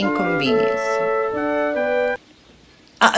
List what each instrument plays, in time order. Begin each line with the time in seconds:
0.00 tuba D4, trombone F4, horn A4, trumpet F5
0.22 trombone G4, horn B4
0.45 tuba A3, trombone A4, horn C#5, trumpet E5
1.31 tuba D4, horn D5, trumpet F#5
1.73 tuba B3, trombone B4, trumpet G5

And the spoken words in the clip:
inconvenienced. Ah,